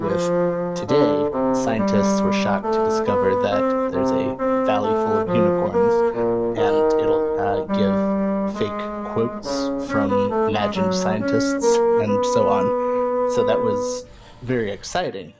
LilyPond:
\new Staff \with { instrumentName = "bassoon" } { \time 4/4 \tempo 4 = 137 f2 d4 c4 | g2 a4 b4 | c'4 c4 c'4 a4 | f4 ais4 ais,4 dis4~ |
dis4. g2 gis8~ | gis4. cis4 cis'8 b8 a8 | gis8 fis4 cis'4 ais4 b8~ | b1 | }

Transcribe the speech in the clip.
with Today, scientists were shocked to discover that there's a valley full of unicorns, and it'll uh, give fake quotes from imagined scientists and so on. So that was very exciting